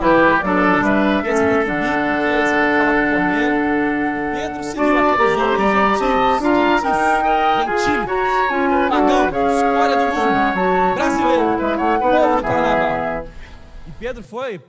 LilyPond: <<
  \new Staff \with { instrumentName = "flute" } { \time 4/4 \tempo 4 = 145 b'4 d''4 e''2 | fis''1~ | fis''2.~ fis''8 a''8~ | a''8 ais''2 a''4 ais''8~ |
ais''8 g''2 gis''4 ais''8~ | ais''8 gis''4 fis''4 f''4.~ | f''8 fis''4 a''4 gis''4 fis''8 | e''8 fis''4. e''2 | }
  \new Staff \with { instrumentName = "oboe" } { \time 4/4 g'4 a'4 b'4 a'4~ | a'1~ | a'2.~ a'8 d''8~ | d''4 c''8 d''4 dis''4 f''8~ |
f''8 ais'4 dis''4 gis'4 cis''8~ | cis''4 b'8 a'8 b'8 cis''4.~ | cis''1 | b'8 cis''8 b'8 a'8 gis'2 | }
  \new Staff \with { instrumentName = "clarinet" } { \time 4/4 e'4 d'2 cis'4 | d'1~ | d'2.~ d'8 fis'8~ | fis'8 g'2. f'8~ |
f'8 dis'4 ais'4 gis'4 fis'8~ | fis'8 f'4 fis'4 gis'4.~ | gis'8 cis'4 fis'4 e'4.~ | e'4 dis'4 b2 | }
  \new Staff \with { instrumentName = "bassoon" } { \time 4/4 e4 fis4 g4 a4 | d1~ | d2.~ d8 d'8~ | d'8 ais8 a8 g4 c'4 d'8~ |
d'8 dis'2 f'4 fis'8~ | fis'8 cis'4 d'4 cis'4.~ | cis'8 a8 gis8 fis4 cis'8 b8 a8 | gis8 a8 b4 e2 | }
>>